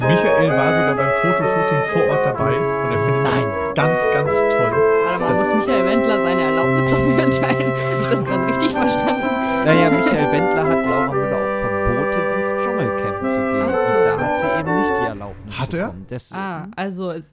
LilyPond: <<
  \new Staff \with { instrumentName = "trumpet" } { \time 4/4 \tempo 4 = 127 gis''4 fis''4 e''4 dis''4~ | dis''4 cis''2. | dis''4 e''4 c''4 d''4 | e''1~ |
e''4. c''4 g''4.~ | g''8 f''4 g''8 f''8 e''4 d''8~ | d''1 | e''4 fis''4 g''4 a''4 | }
  \new Staff \with { instrumentName = "horn" } { \time 4/4 c''8 cis''8 dis''4 cis''2 | c''4 gis'2~ gis'8 ais'8 | b'2 a'4 g'4~ | g'1~ |
g'2.~ g'8 c''8 | b'8 a'4 g'4. a'8 b'8~ | b'1 | c''2 b'4 a'4 | }
  \new Staff \with { instrumentName = "trombone" } { \time 4/4 dis'4 gis'2 a'4 | gis'8 fis'8 e'2. | fis'4 e'2 d'4 | c'1~ |
c'4. e'4 d'4 e'8~ | e'8 f'8 e'8 d'4 e'8 f'8 g'8~ | g'1~ | g'4 a'4 d'8 e'8 fis'4 | }
  \new Staff \with { instrumentName = "tuba" } { \time 4/4 gis8 ais8 c'4 cis'4 fis4 | gis4 cis2 cis'4 | b8 a8 gis4 a4 b4 | c'2 c2~ |
c4. c'4 b4 c'8~ | c'8 d'8 c'8 b4 c'4 g8~ | g1 | c'4 b8 a8 b8 cis'8 d'8 cis'8 | }
>>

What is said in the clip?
Michael war sogar beim Fotoshooting vor Ort dabei und er findet Nein. das ganz, ganz toll. Warte mal, muss Michael Wendler seine Erlaubnis dafür entscheiden? Habe ich das gerade richtig verstanden? Naja, Michael Wendler hat Laura Müller auch verboten, ins Dschungelcamp zu gehen. Ach so. Und da hat sie eben nicht die Erlaubnis Hat er? bekommen. Deswegen, Ah, also